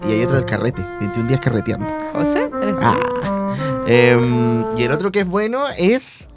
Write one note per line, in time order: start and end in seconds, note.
0.00 0.70 F3
0.72 1.79 F4
1.79 2.13 D#4
2.13 2.49 D4
2.51 2.86 C4
2.89 3.22 B3
3.22 3.57 G3
3.57 3.91 C4
3.91 4.27 A#3
4.29 5.00 A3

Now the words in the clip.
Y hay otro del carrete. 21 días carreteando. ¿José? ¿Eres tú? Ah. Em, y el otro que es bueno es.